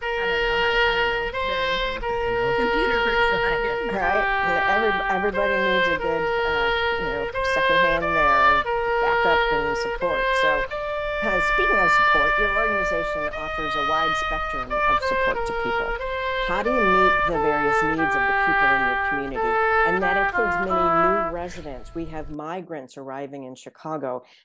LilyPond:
\new Staff \with { instrumentName = "oboe" } { \time 4/4 \tempo 4 = 90 ais'2 c''4 ais'4~ | ais'2 g'2 | c''4 ais'2 c''4 | d''4 ais'2 c''4 |
d''1 | dis''2 d''8 c''8 ais'4 | c''4 d''4 a'4 g'4~ | g'4 a'4 g'8 f'8 e'4 | }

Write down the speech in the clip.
I don't know how I don't know the everything else computer person. I guess right. And every everybody needs a good uh, you know second hand there of backup and support. So. Uh, speaking of support, your organization offers a wide spectrum of support to people. How do you meet the various needs of the people in your community? And that includes many new residents. We have migrants arriving in Chicago.